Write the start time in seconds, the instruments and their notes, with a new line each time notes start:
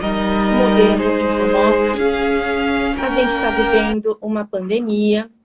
0.00 cello G3, viola D#4, violin A#4 D#5
0.97 cello G#3, violin G#4 C5
1.97 cello C#4, viola C#4, violin F5
2.96 cello A#3, violin A#4 G5